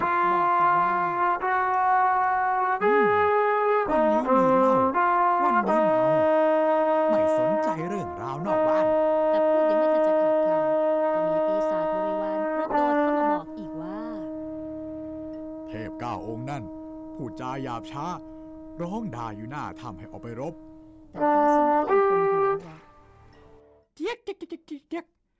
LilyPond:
\new Staff \with { instrumentName = "trombone" } { \time 4/4 \tempo 4 = 85 f'2 fis'2 | gis'4. dis'8 c'4 f'4 | dis'2. f'4 | dis'1~ |
dis'2 d'4 dis'4~ | dis'1~ | dis'1~ | dis'2 d'4 g'4 | }